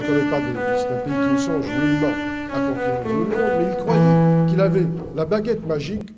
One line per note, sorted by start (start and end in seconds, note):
0.00 0.55 D4
0.55 1.08 B3
1.08 1.64 C#4
1.66 2.49 D4
2.49 2.75 C#4
2.75 3.03 B3
3.04 3.32 A3
3.34 3.88 B3
3.88 4.99 E3